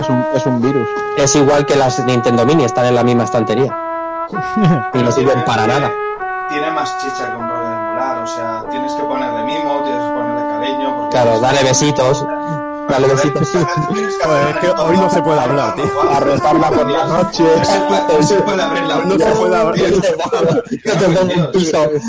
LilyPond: \new Staff \with { instrumentName = "trombone" } { \time 4/4 \tempo 4 = 97 dis'4 gis'2 fis'4~ | fis'2 e'4 fis'4 | e'8 fis'8 gis'4 fis'2 | e'2 d'2~ |
d'1~ | d'4 g'4 f'8 g'8 f'8 e'8 | d'4 e'8 g'4 f'8 e'4 | d'2 cis'4 a4 | }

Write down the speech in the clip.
es un, es un virus. Es igual que las Nintendo Mini, están en la misma estantería. y no Pero sirven para tiene- nada. Tiene más chicha que un rollo de emular, o sea, tienes que ponerle mimo, tienes que ponerle cariño. Porque Claro, dale besitos. Dale besitos. Joder, es que hoy no se puede hablar, tío. A retarla por la noche. No se puede, abrir la No se puede abrir. Yo te pongo un piso,